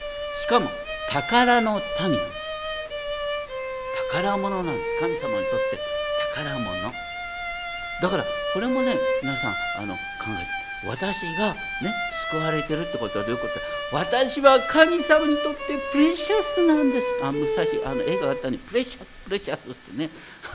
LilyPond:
\new Staff \with { instrumentName = "violin" } { \time 4/4 \tempo 4 = 104 d''4. dis''8 f''4 d''4 | dis''4 d''4 c''2 | ais'4 c''4 d''4 dis''4 | f''2 d''4 c''4 |
f''4 g''2 a''4 | g''8 f''8 e''4 d''2~ | d''4 e''4 d''4 cis''4 | d''4 b'4 a'4 b'4 | }